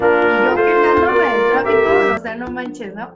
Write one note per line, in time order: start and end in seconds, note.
0.00 0.54 A#3
0.00 0.53 D4
0.00 1.07 F4
0.00 0.56 A#4
0.55 1.10 A3
0.55 1.64 F4
0.55 1.07 C5
1.07 1.65 A#3
1.07 2.17 A#4
1.07 1.61 D5
1.64 1.88 A3
1.64 2.17 G4
1.64 2.17 E5
1.88 2.15 G3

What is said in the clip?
Y yo quejándome del tráfico, o sea, no manches, ¿no?